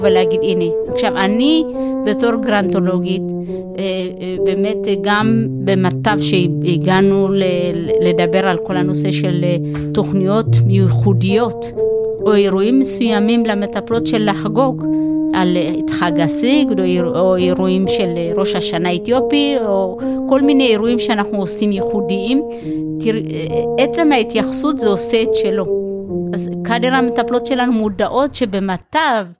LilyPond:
\new Staff \with { instrumentName = "tuba" } { \time 4/4 \tempo 4 = 69 a4 b4 c'4 f4 | fis4 g4 c4 d4 | g4 a4 d2 | ais,4 ais8 a8 g4 ais4 |
dis4 dis'4. d'8 c'8 b8 | c'8 ais8 gis4 ais4 c'8 ais8 | gis4 ais4 dis4 ais4 | c'8 ais8 a8 g8 f4 ais4 | }